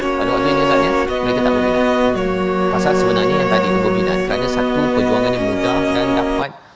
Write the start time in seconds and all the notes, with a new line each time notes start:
0.00 A#3 C#4 F#4 C#5
1.08 B3 D#5
2.14 F#3 A#3 C#5
4.27 B3 D#5
5.37 A#3 C#4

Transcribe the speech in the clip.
Pada waktu ini ustaz ya mereka tak berminat. Mm-hmm. pasal sebenarnya yang tadi itu berminat kerana satu perjuangannya mudah dan dapat